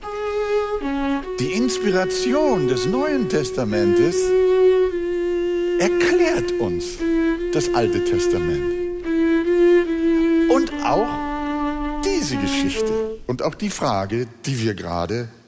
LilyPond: \new Staff \with { instrumentName = "viola" } { \time 4/4 \tempo 4 = 146 gis'2 cis'4 fis'4~ | fis'1~ | fis'4 f'4 fis'2 | f'1~ |
f'4 e'4 f'2~ | f'2 e'4 f'4 | e'2 d'2~ | d'2 cis'4 a4 | }